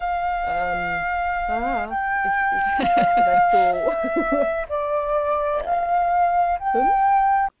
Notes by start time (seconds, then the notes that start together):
0.00 F5
1.89 G5
2.81 F5
3.72 E5
4.69 D5
5.65 F5
6.59 G5